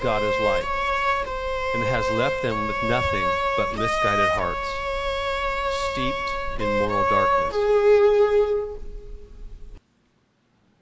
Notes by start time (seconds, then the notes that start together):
0.00 C5
0.62 C#5
1.25 C5
2.50 C#5
3.77 D#5
4.38 C#5
6.59 C5
6.89 C#5
7.50 G#4